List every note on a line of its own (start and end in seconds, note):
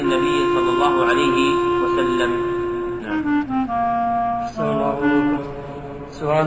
0.00 3.02 F4
3.06 3.22 D#4
3.22 3.43 D4
3.46 3.66 C4
3.66 4.52 A#3
4.53 4.96 A3
4.97 5.40 D4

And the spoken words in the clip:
النبي صلى الله عليه وسلم. نعم. أحسن الله إليكم. سؤال